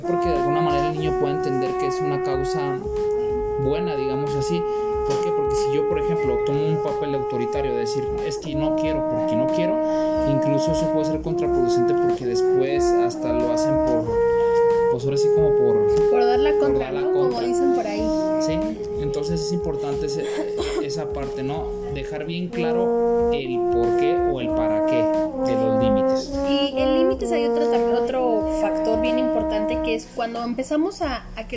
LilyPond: \new Staff \with { instrumentName = "horn" } { \time 4/4 \tempo 4 = 64 f'4 fis'2 gis'4~ | gis'1~ | gis'4 dis'2. | f'4 fis'8 f'8 dis'4 ais'4 |
gis'2 fis'8 f'8 dis'4 | gis'1 | ais4 f'4 dis'4 c'4 | cis'8 c'8 ais4 dis'2 | }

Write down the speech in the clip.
Porque de alguna manera el niño puede entender que es una causa buena, digamos así. ¿Por qué? Porque si yo, por ejemplo, tomo un papel autoritario de decir, es que no quiero porque no quiero, incluso eso puede ser contraproducente porque después hasta lo hacen por, pues ahora sí como por... Por dar la contra, Como dicen por ahí. Sí, entonces es importante esa parte, ¿no? Dejar bien claro el por qué o el para qué de los límites. Y en límites hay otro, otro factor bien importante que es cuando empezamos a, que